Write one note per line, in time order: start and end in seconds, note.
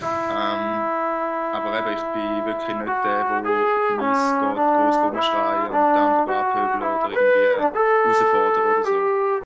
0.01 2.86 E4
2.86 3.43 F#4
3.44 3.99 G#4
3.99 4.55 C#4
4.55 5.12 D4
5.14 5.71 E4
5.71 6.27 D4
6.27 6.81 F#4
6.81 7.10 E4
7.15 7.57 B4
7.57 7.72 D4
7.75 8.84 A4
8.84 9.42 G4